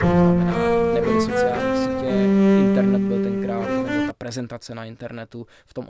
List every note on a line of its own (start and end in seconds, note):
0.01 0.51 F3
0.51 1.03 A#3
1.05 1.29 A3
1.29 1.54 B3
1.56 2.07 C4
2.07 3.62 G3
3.63 3.87 C4
3.87 4.11 D4